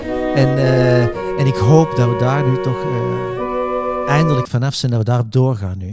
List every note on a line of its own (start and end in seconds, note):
0.00 1.13 B3
0.00 0.56 D#4
0.00 0.58 F#4
0.00 1.14 D#5
0.58 1.14 F4
0.58 1.11 G#4
1.11 3.36 F#3
1.11 4.45 F#4
1.11 3.34 A#4
1.11 3.34 C#5
3.34 4.45 B3
3.34 4.45 B4
3.34 4.45 D5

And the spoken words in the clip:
En, eh, en ik hoop dat we daar nu toch eindelijk vanaf zijn dat we daarop doorgaan nu.